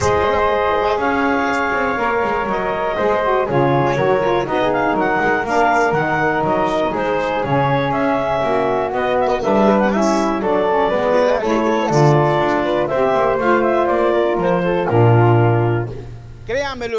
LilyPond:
<<
  \new Staff \with { instrumentName = "clarinet" } { \time 4/4 \tempo 4 = 121 dis''2 f''2~ | f''4 dis''2 cis''4~ | cis''4 dis''8 f''8 fis''4 f''4 | fis''4 dis''4 c''4 cis''4 |
e''2 dis''8 e''16 dis''16 e''8. fis''16 | e''4 d''2 cis''4 | d''2 e''4 f''8 e''8 | d''4 c''4 ais'2 | }
  \new Staff \with { instrumentName = "flute" } { \time 4/4 c''2 cis''2~ | cis''2 c''4 gis'4 | ais'4 fis'16 gis'8. ais'2~ | ais'2 gis'2~ |
gis'4 fis'2 b'4 | e'4 a'4 b'4 a'4~ | a'4. b'8 c''2~ | c''8 ais'4 a'8 f'2 | }
  \new Staff \with { instrumentName = "saxophone" } { \time 4/4 gis'1 | ais'2 gis'8 fis'8 f'4 | fis'8 f'8 dis'2 d'4 | dis'2. cis'4~ |
cis'2 b4 d'4 | cis'4 d'8 cis'8 b4 e'4 | f'2 g'4 f'4~ | f'2 d'2 | }
  \new Staff \with { instrumentName = "double bass" } { \time 4/4 gis2 cis'4. c'8 | ais8 gis8 fis4 gis4 cis4 | fis4 b4 fis8 gis8 ais4 | dis4 fis4 gis4 cis4 |
cis'4 ais4 b4 g4~ | g4 fis4 gis4 a4 | d4 d'4 c'8 ais8 a4 | ais4 f4 ais,2 | }
>>